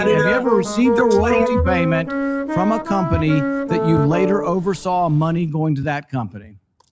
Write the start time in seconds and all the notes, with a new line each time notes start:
0.00 B3
0.43 A#3
0.63 G#3
0.83 A#3
1.27 B3
1.63 C4
2.06 C#4
2.47 D#4
2.85 E4
3.26 C#4
3.68 A3
4.09 D3